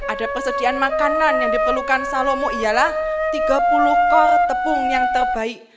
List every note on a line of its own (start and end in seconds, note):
0.00 0.89 C#5
0.89 1.75 D#5
1.75 2.65 C#5
2.69 3.57 D#5
3.57 4.46 F5
4.46 5.36 F#5